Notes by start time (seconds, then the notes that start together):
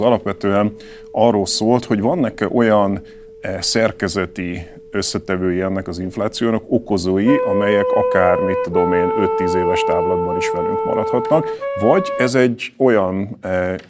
0.00 A4
7.24 B4
8.70 A4
11.58 C#5